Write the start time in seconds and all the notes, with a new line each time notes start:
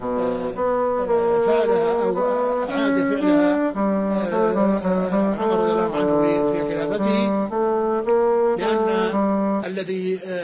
0.00 B2
0.55 B3
1.07 A#3
2.14 B3
2.68 C#4
3.20 D4
3.74 G3
4.30 A3
4.54 G3
4.82 F#3
5.10 G3
5.36 A3
5.91 D3
6.97 G3
7.49 A3
8.04 A#3
8.59 A3
9.10 G3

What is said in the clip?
آه، فعلها أو أعاد فعلها عمر رضي الله عنه في خلافته لأن الذي